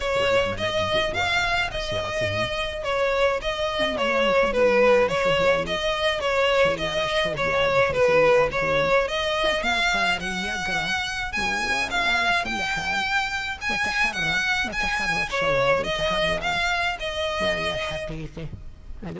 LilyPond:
\new Staff \with { instrumentName = "violin" } { \time 4/4 \tempo 4 = 106 cis''4 dis''4 f''4 dis''4~ | dis''4 cis''4 dis''4 cis''4 | b'4 cis''4 dis''4 cis''4 | dis''4 cis''4 b'4 cis''4 |
dis''4 f''4 fis''2 | gis''4 f''4 g''2 | gis''4 fis''4 gis''4 cis''4 | dis''4 f''4 dis''2 | }